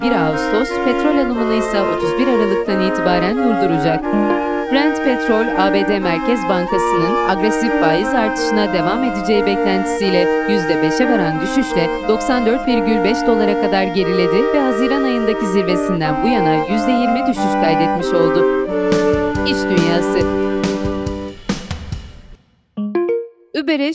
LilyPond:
<<
  \new Staff \with { instrumentName = "flute" } { \time 4/4 \tempo 4 = 90 f''2 dis''4 cis''4 | dis''4 f''8 fis''8 gis''4 g''4~ | g''4 gis''4 ais''8 gis''8 g''4~ | g''4 f''2 g''4~ |
g''2 f''2~ | f''4 dis''2. | g''4 f''4 g''4 c''4 | d''4 b'2. | }
  \new Staff \with { instrumentName = "viola" } { \time 4/4 ais'2 c''4 ais'4 | gis'2 ais'2~ | ais'4 c''4 d''4 ais'4 | c''2 ais'2~ |
ais'4 c''2 ais'4~ | ais'1 | c''2 b'4 g'4 | a'4 g'2. | }
  \new Staff \with { instrumentName = "clarinet" } { \time 4/4 cis'8 dis'8 f'4 fis'8 f'4. | dis'4 cis'8 dis'8 f'4 dis'4~ | dis'2 f'4 dis'4~ | dis'2 d'4 dis'4~ |
dis'2. d'4~ | d'4 g'2. | dis'4 d'8 c'8 d'4 dis'4 | d'1 | }
  \new Staff \with { instrumentName = "bassoon" } { \time 4/4 ais8 c'8 cis'4 a4 ais4 | c'4 cis'4 d'4 dis'4~ | dis'16 d'8. c'4 ais4 dis'8 d'8 | c'8 ais8 gis4 ais4 dis4 |
dis'8 d'8 c'8 ais8 gis4 ais4~ | ais4 dis2 dis'8 d'8 | c'8 ais8 gis4 g4 c'4 | fis4 g2. | }
>>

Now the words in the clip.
1 Ağustos, petrol alımını ise 31 Aralık'tan itibaren durduracak. Brent Petrol, ABD Merkez Bankası'nın agresif faiz artışına devam edeceği beklentisiyle %5'e varan düşüşle 94,5 dolara kadar geriledi ve Haziran ayındaki zirvesinden bu yana %20 düşüş kaydetmiş oldu. İş Dünyası Uber'e